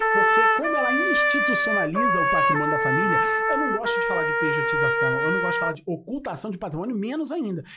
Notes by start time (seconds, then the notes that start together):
0.00 A4
0.63 D5
1.94 C#5
2.54 A4
3.84 A#4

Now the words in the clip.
Porque como ela institucionaliza o patrimônio da família, eu não gosto de falar de pejotização, eu não gosto de falar de ocultação de patrimônio, menos ainda.